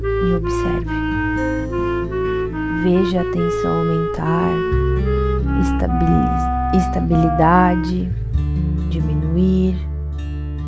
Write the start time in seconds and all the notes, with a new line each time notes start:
0.00 G4
0.41 F4
0.84 D#4
1.68 F4
2.07 F#4
2.49 D#4
2.91 F4
3.14 F#4
3.35 G#4
4.22 F#4
5.01 G#4
5.41 C#4
5.84 B3
7.08 A#3
7.49 D#4